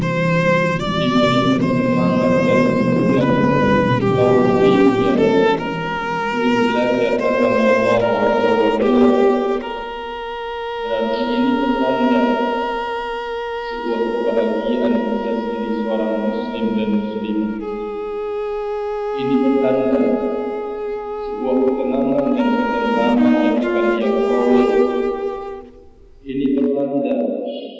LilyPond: \new Staff \with { instrumentName = "violin" } { \time 4/4 \tempo 4 = 75 c''4 d''4 c''2 | b'4 g'4. a'8 ais'4~ | ais'4 c''4 ais'4 g'4 | ais'1~ |
ais'1~ | ais'2 gis'2~ | gis'1 | ais'4 dis'8 f'8 g'2 | }